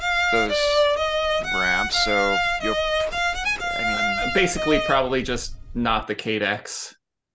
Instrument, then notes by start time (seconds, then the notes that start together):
violin
0.00 F5
0.48 D5
0.96 D#5
1.44 F#5
1.93 F5
2.60 D#5
3.11 F5
3.35 F#5
3.45 G#5
3.60 F5
4.55 D#5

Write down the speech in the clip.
those ramps. So you're, pr- I mean, Uh, basically, probably just not the Cadex.